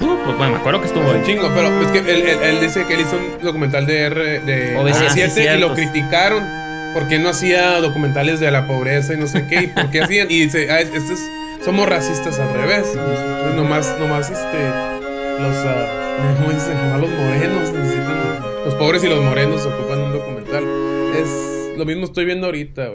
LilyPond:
<<
  \new Staff \with { instrumentName = "violin" } { \time 4/4 \tempo 4 = 88 ais'4 c''4 e''4 f''4~ | f''4 g''2.~ | g''1~ | g''1 |
ais''4 gis''2 f''4 | fis''4 gis''4 f''2 | fis''4 gis''8 fis''8 f''4 dis''4~ | dis''2 cis''2 | }
  \new Staff \with { instrumentName = "horn" } { \time 4/4 f'2 ais'4 c''4 | ais'1~ | ais'1~ | ais'1~ |
ais'4 gis'4 c''4 cis''4~ | cis''4 dis''4 cis''2~ | cis''4 gis'4. ais'8 c''4~ | c''2 gis'2 | }
  \new Staff \with { instrumentName = "viola" } { \time 4/4 d'4 c'4 g'4 f'8 dis'8 | d'4 dis'2.~ | dis'1~ | dis'1~ |
dis'2 gis'2 | ais'4 gis'2. | cis'4 dis'4 f'8 g'8 gis'4~ | gis'2 e'2 | }
  \new Staff \with { instrumentName = "cello" } { \time 4/4 ais4 a4 g4 a4 | ais4 dis2.~ | dis1~ | dis2. dis'4~ |
dis'4 c'4 gis4 cis'4 | c'8 ais8 c'4 cis'4~ cis'16 c'8. | ais4 c'4 cis'4 gis4~ | gis2 cis2 | }
>>